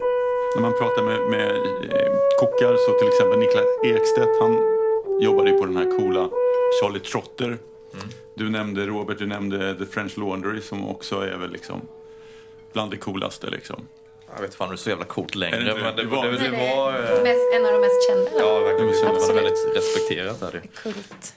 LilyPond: \new Staff \with { instrumentName = "horn" } { \time 4/4 \tempo 4 = 95 b'2. cis''4 | b'2 a'2 | g'4 fis'4 b'4 a'4~ | a'1~ |
a'1~ | a'1~ | a'2. b'4~ | b'4 a'2. | }